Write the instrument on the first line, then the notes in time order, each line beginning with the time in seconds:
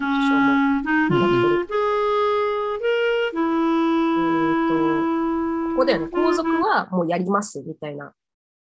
clarinet
0.00 C#4
0.84 D#4
1.09 F4
1.68 G#4
2.80 A#4
3.32 E4
6.11 F4
6.41 E4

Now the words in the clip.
相もうんうん、やってる。うーんと、ここだよね、皇族はもうやりますみたいな。